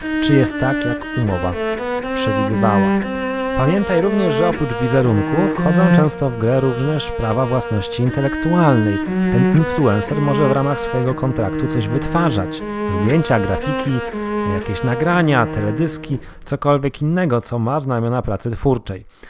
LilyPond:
\new Staff \with { instrumentName = "cello" } { \time 4/4 \tempo 4 = 119 dis'4 d'4 dis'8 c'8 a8 b8 | c'4 g4 c'4. ais8 | a4 ais4 dis4 f4 | ais1 |
dis'2 fis4 b8 ais8 | gis4 ais4 dis2~ | dis4 gis4 ais4 c'8 ais8 | gis4 ais4 dis2 | }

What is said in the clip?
czy jest tak, jak umowa przewidywała. Pamiętaj również, że oprócz wizerunku wchodzą często w grę również prawa własności intelektualnej. Ten influencer może w ramach swojego kontraktu coś wytwarzać: zdjęcia, grafiki, jakieś nagrania, teledyski, cokolwiek innego, co ma znamiona pracy twórczej.